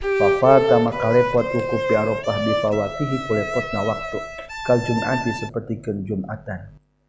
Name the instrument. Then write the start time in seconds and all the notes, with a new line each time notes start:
violin
0.02 G4
0.43 A4
0.92 B4
1.37 C5
2.23 D5
2.72 E5
4.48 A5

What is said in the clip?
Fafata maka lepot wuku fi Arafah bifawatihi ku lepotna waktu. Kal Jum'ati seperti ke Jum'atan.